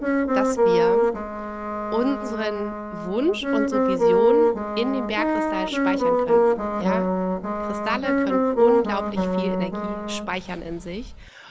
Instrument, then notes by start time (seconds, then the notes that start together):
bassoon
0.00 C#4
0.26 C4
0.56 A#3
1.13 G#3
3.41 C#4
3.70 C4
3.98 A#3
4.54 G#3
5.16 D#4
5.71 C#4
5.98 B3
6.27 A#3
6.57 G#3
6.83 F#3
7.42 G#3
8.03 C#4
8.28 C4
8.55 A#3
8.83 G#3
9.15 F#3
9.70 G#3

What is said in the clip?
dass wir unseren Wunsch, unsere Vision in dem Bergkristall speichern können. Ja, Kristalle können unglaublich viel Energie speichern in sich.